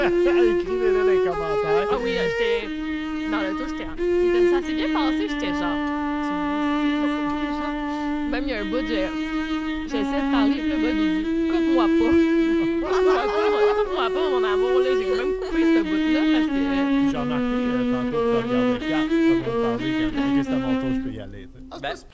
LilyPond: \new Staff \with { instrumentName = "viola" } { \time 4/4 \tempo 4 = 91 f'4 fis'4 gis'4 ais'4 | dis'2 f'4 dis'4 | d'1~ | d'4 dis'2 cis'4 |
dis'4 e'2~ e'8 fis'8 | gis'4 fis'2~ fis'8 e'8 | dis'4 cis'4 b4. ais8 | b8 dis'8 e'8 ais8 dis'8 cis'8 c'4 | }